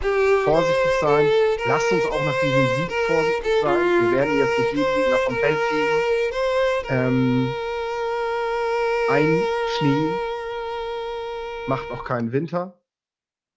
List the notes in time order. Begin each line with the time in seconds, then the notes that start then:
0.01 G4
0.53 C5
1.05 A4
1.57 A#4
2.10 C5
2.88 A#4
3.43 A4
3.66 F4
4.21 A#4
4.76 C5
5.28 A#4
6.31 C5
6.83 A#4